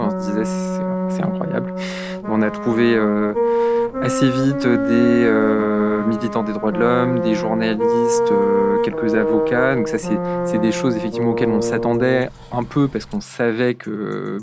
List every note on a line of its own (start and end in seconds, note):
0.00 2.22 F#3
2.22 3.33 G#3
3.33 3.88 A#3
3.92 4.47 C4
4.47 5.56 C#4
5.56 6.67 G#3
6.70 7.77 F3
7.77 8.88 A#3
8.89 10.01 D#3
10.02 11.10 F3
11.10 12.21 A#2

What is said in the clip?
on se disait, c'est incroyable. On a trouvé euh, assez vite des euh, militants des droits de l'homme, des journalistes, euh, quelques avocats. Donc ça, c'est des choses effectivement auxquelles on s'attendait un peu parce qu'on savait que